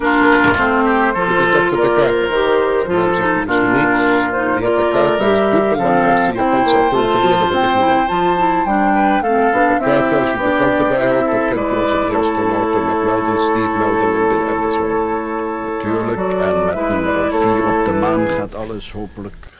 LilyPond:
<<
  \new Staff \with { instrumentName = "flute" } { \time 4/4 \tempo 4 = 104 ais'4 c''2 d''8 c''8~ | c''2 ais'4. c''8 | d''4 e''4 f''4 g''4 | a''4 g''4 a''4 g''4 |
f''4 e''4 d''4 e''4 | d''4 cis''2.~ | cis''1 | d''4 e''8 d''8 cis''4 b'4 | }
  \new Staff \with { instrumentName = "oboe" } { \time 4/4 f'4. g'8 a'4 ais'4~ | ais'4 a'4 f'2 | ais'2 a'4 c''4~ | c''2.~ c''8 b'8 |
a'4 g'2~ g'8 a'8 | b'4 a'2.~ | a'1~ | a'4 b'4 a'4. gis'8 | }
  \new Staff \with { instrumentName = "clarinet" } { \time 4/4 d'4 c'4 f'2 | g'4 f'8 dis'8 d'4. dis'8 | f'4 g'4 c'4 e'4 | f'4. e'8 f'8 e'8 d'4 |
c'8 d'8 e'4 d'4 e'4~ | e'1~ | e'1 | fis'4 e'2. | }
  \new Staff \with { instrumentName = "bassoon" } { \time 4/4 ais4 a4 f4 ais4 | dis4 f4 ais,2 | ais8 a8 g4 f4 c'8 ais8 | a8 f8 c'4 f4 g4 |
a8 b8 c'4 b4 c'4 | gis4 a2.~ | a2.~ a8 gis8 | fis4 gis4 a4 e4 | }
>>